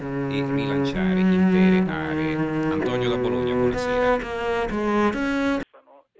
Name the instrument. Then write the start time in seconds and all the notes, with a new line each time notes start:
cello
0.00 C#3
0.94 F#3
1.86 D#3
2.84 B2
3.73 B3
4.22 A#3
4.70 G#3
5.13 C#4